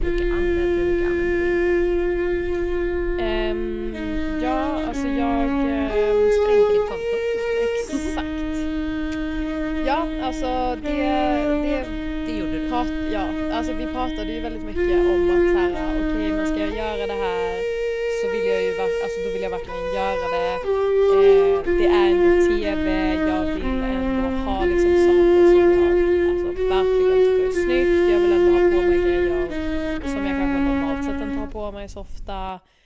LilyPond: \new Staff \with { instrumentName = "viola" } { \time 4/4 \tempo 4 = 61 f'1 | dis'4 cis'4 gis'4 ais'4 | dis'2. d'4 | dis'2. f'4 |
dis'4 ais'2. | b'4 g'4 f'4 dis'4 | c'4 f'2 fis'4 | f'2 dis'8 cis'4. | }